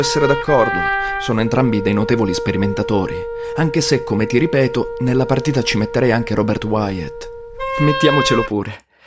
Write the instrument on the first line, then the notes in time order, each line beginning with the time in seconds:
oboe
0.00 A#4
0.46 G4
1.34 A#4
7.58 C5